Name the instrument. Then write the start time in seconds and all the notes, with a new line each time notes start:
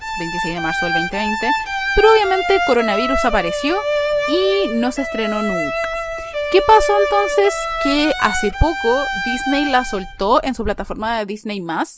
violin
0.00 A5
0.56 G5
1.12 A5
1.66 G5
2.22 F5
2.78 E5
3.29 D5
4.96 E5
6.33 D5
7.43 E5
7.97 F#5
8.52 G5